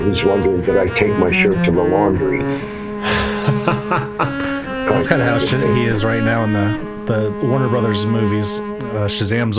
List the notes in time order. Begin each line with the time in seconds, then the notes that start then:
0.00 A#3
0.67 B3
0.88 A#3
1.04 G#3
1.30 F#3
1.53 F3
1.72 D#3
2.17 C#3
2.59 G#3
4.20 C#4
4.64 C4
5.05 C#4
5.47 G#3
5.97 C#4
6.37 D#4
6.79 G#3